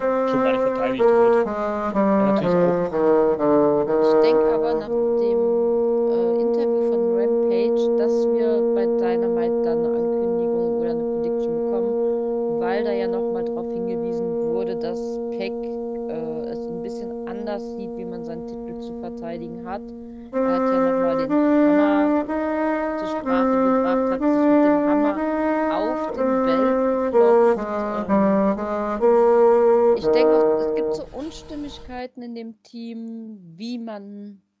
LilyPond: \new Staff \with { instrumentName = "bassoon" } { \time 4/4 \tempo 4 = 62 c'4 ais8 gis8 g8 f8 dis8 d8 | dis4 ais2.~ | ais1~ | ais1~ |
ais1~ | ais4 c'4 d'4 dis'4 | c'4 d'4 dis'4 c'4 | ais8 gis8 g8 gis8 ais4 dis4 | }